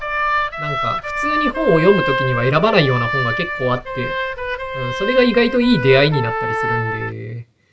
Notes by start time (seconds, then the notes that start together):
0.00 D5
0.51 E5
1.02 D5
1.53 C5
2.53 D5
3.85 C5
4.36 B4
4.58 C5
5.60 B4
6.10 A4